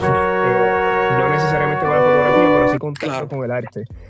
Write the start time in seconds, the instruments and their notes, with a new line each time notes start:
0.00 tuba F#3, trombone F#4, horn A#4, trumpet C#5
1.83 tuba B3, horn B4, trumpet D5
2.32 tuba D4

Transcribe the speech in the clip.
Eh, no necesariamente con la fotografía, pero sí contacto con el arte.